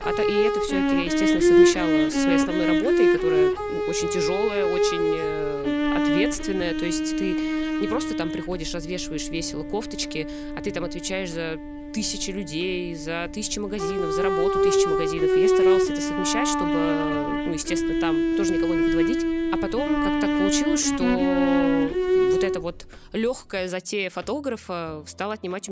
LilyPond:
\new Staff \with { instrumentName = "viola" } { \time 4/4 \tempo 4 = 85 gis'4 cis'8 dis'8 f'8 dis'8 cis'8 dis'8 | f'8 fis'8 gis'2. | d'4 dis'2. | d'1~ |
d'2.~ d'8 g'8~ | g'4. fis'4 d'4.~ | d'4 e'2. | d'4. cis'16 b16 cis'4 fis'4 | }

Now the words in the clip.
А и это все это я, естественно, совмещала со своей основной работой, которая ну, очень тяжелая, очень э, ответственная. То есть ты не просто там приходишь, развешиваешь весело кофточки, а ты там отвечаешь за тысячи людей, за тысячи магазинов, за работу тысячи магазинов. И я старалась это совмещать, чтобы, ну, естественно, там тоже никого не подводить. А потом как так получилось, что вот эта вот легкая затея фотографа стала отнимать у